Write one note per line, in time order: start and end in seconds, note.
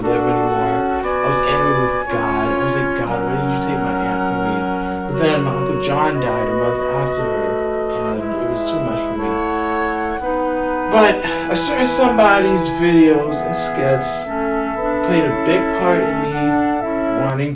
0.00 0.51 D4
0.00 2.03 F#4
0.00 1.03 A4
0.00 1.02 F#5
0.54 1.01 C#4
1.01 2.03 B3
1.01 2.05 D5
1.01 3.06 G#5
2.05 3.07 C#4
2.05 3.09 F4
2.05 3.06 C#5
3.07 6.12 F#3
3.07 5.10 C#4
3.07 6.14 A#4
3.07 5.11 F#5
5.10 8.15 F#4
5.10 6.11 C#5
6.11 7.16 B3
6.11 9.17 B4
6.11 8.14 D#5
7.16 8.17 A3
8.15 9.16 G#3
8.15 10.20 E4
8.15 9.17 E5
9.16 10.18 A3
9.16 10.19 C#5
9.16 11.21 F#5
10.18 11.20 B3
10.18 11.21 D#4
10.18 13.27 B4
11.21 14.25 E3
11.21 13.25 E4
11.21 13.22 G#5
13.22 14.26 B3
13.22 14.25 G#4
13.22 16.28 E5
14.25 14.74 A3
14.25 14.77 C#4
14.25 17.30 A4
14.74 15.25 B3
14.81 15.26 D4
15.26 15.80 C#4
15.26 15.77 E4
15.80 16.31 A3
15.80 16.27 C#4
16.27 16.78 D4
16.27 16.81 F#5
16.34 16.83 D4
16.81 17.30 C#4
16.81 17.30 E4
16.81 17.30 E5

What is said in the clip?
live anymore. I was angry with God. I was like, God, why did you take my aunt from me? But then my Uncle John died a month after her, and it was too much for me. But a certain somebody's videos and skits played a big part in me wanting